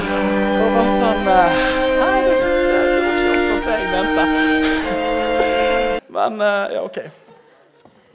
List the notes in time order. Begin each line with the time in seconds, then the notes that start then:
0.00 G3 D4 B4 G5
1.18 C4 D#4 C5
2.40 D4 F4 F5
3.02 A#4
3.61 D#4 G5
4.80 A3 C5 F5